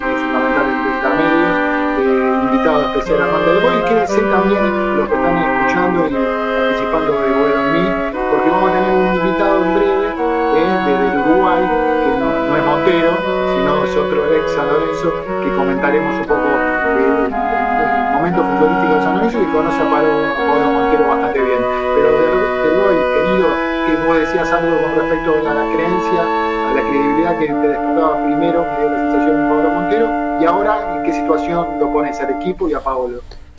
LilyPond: <<
  \new Staff \with { instrumentName = "flute" } { \time 4/4 \tempo 4 = 59 c''4 d''4 dis''4 d''8 dis''16 f''16 | d''4 c''4 dis''4 e''4 | fis''4 gis''4 fis''2 | e''4 dis''8 cis''2~ cis''8 |
dis''4 f''4 fis''4 gis''4 | fis''4 dis''2 gis''4~ | gis''4 a''2 f''4~ | f''1 | }
  \new Staff \with { instrumentName = "oboe" } { \time 4/4 g'2~ g'8 dis''8 c''4 | b'4 g'4 c''4 cis''4 | b'2 cis''4 b'4~ | b'2. ais'8 gis'8 |
fis'4 gis'4 ais'4 cis''4~ | cis''4 b'2.~ | b'4 cis''2 a'4~ | a'1 | }
  \new Staff \with { instrumentName = "clarinet" } { \time 4/4 dis'4 d'4 c'4 gis'4 | g'8 f'8 dis'4 gis'2 | fis'4 e'2 dis'4 | e'4 fis'4 gis'4 fis'8 e'8 |
dis'8 cis'8 b4 cis'4 e'4 | cis'4 fis'2 e'4~ | e'2. d'4~ | d'1 | }
  \new Staff \with { instrumentName = "bassoon" } { \time 4/4 c'4 b4 c'4 f4 | g4 c4 c'4 cis'4 | dis'4 e'4 ais8 fis8 b8 ais8 | gis4 fis4 e4 fis4 |
b8 ais8 gis4 fis4 cis'4 | ais4 b2 e'4 | e4 a2 d'4~ | d'1 | }
>>